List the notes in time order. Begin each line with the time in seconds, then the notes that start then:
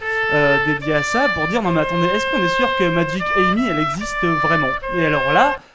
0.00 A4
0.80 D5
1.63 C5
3.19 D5
3.56 E5
4.00 D5
4.81 C5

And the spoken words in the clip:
euh, dédié à ça pour dire non mais attendez, est-ce qu'on est sûr que Magic Amy elle existe vraiment? Et alors là,